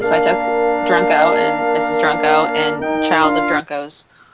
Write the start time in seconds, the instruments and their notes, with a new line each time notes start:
0.00 tuba A#3, trombone D4, horn A#4, trumpet F5
2.80 tuba D#4, trombone D#4, trumpet G5
3.21 tuba D4, trombone F4, trumpet F5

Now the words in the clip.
so I took Drunko and Mrs. Drunko and Child of Drunkos